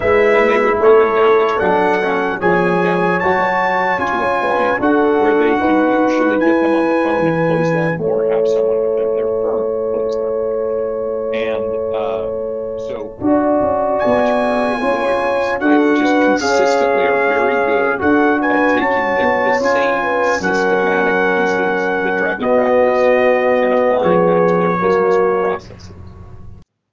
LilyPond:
<<
  \new Staff \with { instrumentName = "trumpet" } { \time 4/4 \tempo 4 = 75 e''4 cis''4 fis''4 gis''4 | a''4 gis''4 fis''2 | gis''2 a''2~ | a''1~ |
a''4. gis''2 fis''8~ | fis''8 f''2 fis''8 gis''8 a''8~ | a''8 gis''4 fis''2~ fis''8 | dis''2 cis''2 | }
  \new Staff \with { instrumentName = "horn" } { \time 4/4 b'4 a'2 cis''4~ | cis''4. b'8 a'4 b'4~ | b'2 cis''2~ | cis''1~ |
cis''8 d''2 cis''4 a'8 | b'8 cis''2 a'8 b'8 cis''8~ | cis''4 b'8 ais'2~ ais'8 | fis'2 gis'4 fis'4 | }
  \new Staff \with { instrumentName = "trombone" } { \time 4/4 e'2 d'8 cis'8 gis'4 | fis'4 f'4 fis'2 | e'1~ | e'1~ |
e'8 fis'2 f'4 fis'8~ | fis'8 gis'2 fis'4.~ | fis'8 f'4 cis'2~ cis'8 | b2. ais4 | }
  \new Staff \with { instrumentName = "tuba" } { \time 4/4 gis4 a4 fis4 f4 | fis4 cis'4 d'4 dis'4 | e'4 e4 a2~ | a1~ |
a8 d'8 cis'8 b4 cis'4 d'8~ | d'8 cis'2 d'4 cis'8 | b8 cis'4 fis2~ fis8 | b2 f4 fis4 | }
>>